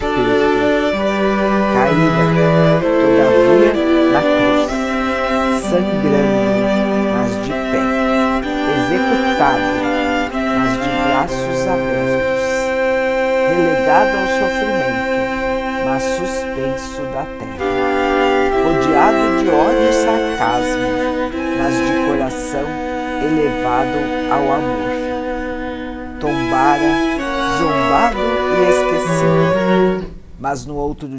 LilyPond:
<<
  \new Staff \with { instrumentName = "violin" } { \time 4/4 \tempo 4 = 64 d''2 e''8 d''8 c''4 | d''4 e''4 d''2 | e''4 g''4. f''8 e''8 f''8 | g''1~ |
g''2~ g''8. f''4 e''16~ | e''8. fis''2 gis''4 fis''16~ | fis''1 | gis''4 fis''8 e''8 d''4 cis''4 | }
  \new Staff \with { instrumentName = "violin" } { \time 4/4 a'4 b'2 a'4 | g'1~ | g'1 | c''1~ |
c''2~ c''8. g'4~ g'16~ | g'8. c''4 b'2~ b'16~ | b'1~ | b'4 cis''4 b'4. ais'8 | }
  \new Staff \with { instrumentName = "viola" } { \time 4/4 fis'4 g'4 gis'4 e'8 f'8 | e'8 d'8 c'4 b2 | c'4 d'8 c'8 d'4 c'8 d'8 | e'1~ |
e'2~ e'8. d'4 e'16~ | e'4.~ e'16 dis'4 e'4 dis'16~ | dis'1 | e'4 cis'4 fis'4 g'8 fis'8 | }
  \new Staff \with { instrumentName = "cello" } { \time 4/4 d'4 g4 e4 a4 | b4 c'4 g2 | c'4 b2 c'4 | c4 c'2.~ |
c'2~ c'8. b4 c'16~ | c'8. a4 b4 c'4 b16~ | b1 | e'4 ais4 b4 e8 fis8 | }
>>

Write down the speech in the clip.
perda. Caíra, todavia, na cruz, sangrando, mas de pé, executado, mas de braços abertos, relegado ao sofrimento mas suspenso da terra, rodeado de ódio e sarcasmo, mas de coração elevado ao amor. Tombara, zombado e esquecido, mas no outro